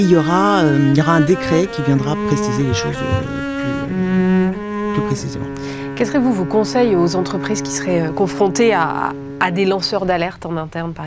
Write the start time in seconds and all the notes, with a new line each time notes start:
0.00 D#4
0.97 D4
1.31 C4
1.65 A#3
1.96 G#3
2.60 A#3
2.93 C4
3.23 C#4
3.88 F#3
4.53 G#3
5.19 C#3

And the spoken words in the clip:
il y aura, il y aura un décret qui viendra préciser les choses plus plus précisément. Quels seraient-vous vos conseils aux entreprises qui seraient confrontées à, à des lanceurs d'alerte en interne, par